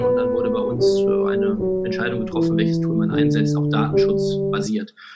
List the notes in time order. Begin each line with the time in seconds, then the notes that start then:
0.00 B3
0.78 G3
1.59 F#3
2.32 E3
3.10 D3
3.92 G3